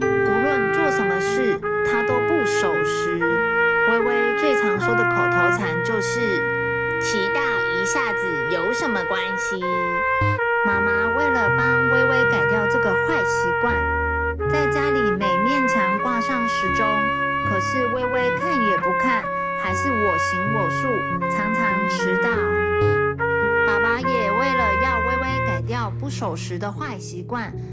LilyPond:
\new Staff \with { instrumentName = "trumpet" } { \time 4/4 \tempo 4 = 75 g'2 gis'2 | ais'4 gis'4 f'4 ais'4~ | ais'1 | c''4 ais'2.~ |
ais'2 gis'4 c''4 | cis''2~ cis''8 b'8 cis''8 c''8 | cis''2~ cis''8 c''4 ais'8 | gis'4 ais'4 c''2 | }